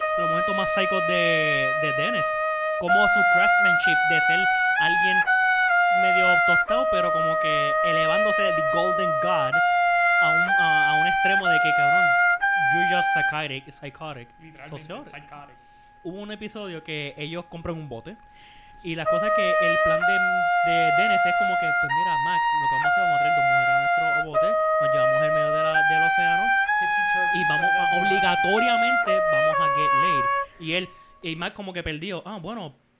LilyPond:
\new Staff \with { instrumentName = "trumpet" } { \time 4/4 \tempo 4 = 63 dis''2. f''4 | fis''4 gis''8 fis''8 f''4 dis''4~ | dis''2 f''4 g''4 | f''4 g''4 gis''2~ |
gis''1 | dis''4 f''2 ais''4 | f''4. dis''4. g''4 | gis''4 g''4 f''8 dis''8 cis''4 | }